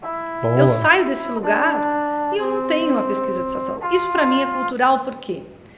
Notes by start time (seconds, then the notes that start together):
0.03 E4
1.42 D4
2.37 C4
3.82 F4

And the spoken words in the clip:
Boa. Eu saio desse lugar e eu não tenho uma pesquisa de satisfação. Isso para mim é cultural, por quê?